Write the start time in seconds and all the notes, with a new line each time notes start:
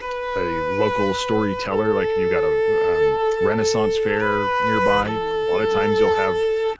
0.00 B4
1.68 A4
4.20 B4
5.06 A4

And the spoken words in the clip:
a, a local storyteller, like if you've got a um, Renaissance fair nearby, mm-hmm. a lot of times you'll have